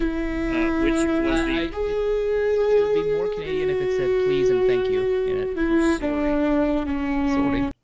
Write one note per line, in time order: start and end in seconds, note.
0.00 1.71 E4
1.72 3.43 G#4
3.45 5.55 F#4
5.55 5.98 E4
6.01 6.86 D4
6.86 7.71 C#4